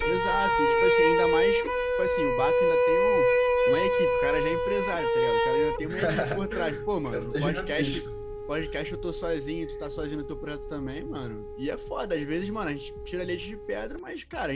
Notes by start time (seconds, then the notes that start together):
0.00 A#4
1.66 B4
4.97 A#4
5.76 G#4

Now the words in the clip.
Exato. E tipo assim, ainda mais tipo assim, o Baca ainda tem um, uma equipe, o cara já é empresário, tá ligado? O cara ainda tem uma equipe por trás. Pô, mano, no podcast, podcast eu tô sozinho, tu tá sozinho no teu projeto também, mano. E é foda, às vezes, mano, a gente tira leite de pedra, mas, cara, a